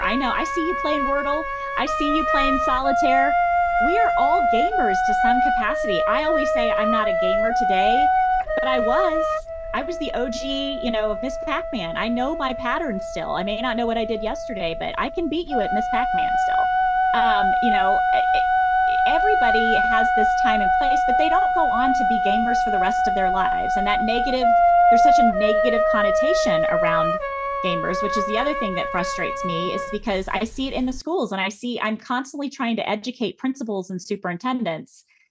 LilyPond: \new Staff \with { instrumentName = "flute" } { \time 4/4 \tempo 4 = 64 cis''2 dis''4 f''4~ | f''4 fis''4 dis''4. e''8 | fis''4 dis''4 e''2~ | e''1~ |
e''8 fis''2.~ fis''8~ | fis''1~ | fis''2 f''4 dis''4~ | dis''4 cis''2. | }